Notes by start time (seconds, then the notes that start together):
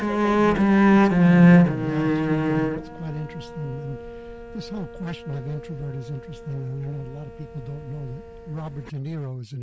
0.00 G#3
0.57 G3
1.10 F3
1.67 D#3
2.76 A#3